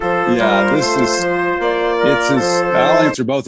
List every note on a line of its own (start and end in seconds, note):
0.00 0.38 F3
0.00 2.75 F4
0.00 0.38 A4
0.00 1.60 C5
0.38 0.78 G3
0.38 0.79 A#4
0.80 1.17 A3
0.80 1.98 C5
1.17 1.57 F3
1.59 2.38 A#3
1.59 2.37 D5
1.99 2.35 A#4
2.35 3.14 F3
2.35 3.14 A4
2.35 3.14 C5
2.76 3.14 D#4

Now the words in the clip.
yeah, this is, it's as, I'll answer both.